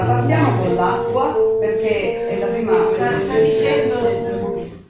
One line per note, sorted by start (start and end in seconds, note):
0.00 0.65 A#2
0.67 1.32 A#3
1.32 1.99 A3
2.03 2.65 A#3
2.65 2.98 A3
2.98 3.31 G3
3.32 3.98 A3
4.00 4.66 A#3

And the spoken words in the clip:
Partiamo con l'acqua perché è la prima... Sta, sta dicendo...